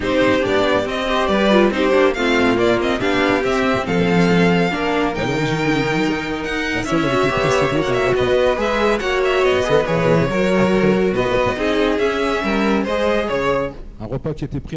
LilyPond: <<
  \new Staff \with { instrumentName = "violin" } { \time 4/4 \tempo 4 = 140 c''4 d''4 dis''4 d''4 | c''4 f''4 d''8 dis''8 f''4 | e''4 f''2. | g''2. fis''4 |
e''2~ e''16 fis''16 e''8 dis''4 | e''4 fis''8 e''8 dis''4 cis''4~ | cis''2 dis''2 | e''2 dis''4 cis''4 | }
  \new Staff \with { instrumentName = "violin" } { \time 4/4 g'2~ g'8 c''8 b'4 | g'4 f'2 g'4~ | g'4 a'2 ais'4~ | ais'1 |
cis''2. b'4~ | b'4 cis''4. b'4. | ais'2 b'4 gis'4~ | gis'4 ais'4 c''4 cis''4 | }
  \new Staff \with { instrumentName = "viola" } { \time 4/4 dis'4 d'4 c'8 g'4 f'8 | dis'8 d'8 c'4 ais8 c'8 d'4 | c'2. d'4 | dis'1 |
e'8 fis'8 g'4 fis'2 | gis'4 fis'4. gis'16 a'16 gis'4 | fis'2. dis'4 | cis'2 gis'2 | }
  \new Staff \with { instrumentName = "cello" } { \time 4/4 c'4 b4 c'4 g4 | c'8 ais8 a4 ais4 b4 | c'4 f2 ais4 | dis2. dis'4 |
cis'4 b4 ais4 b4 | gis4 ais4 b4 e4 | fis2 b4 c'4 | cis'4 g4 gis4 cis4 | }
>>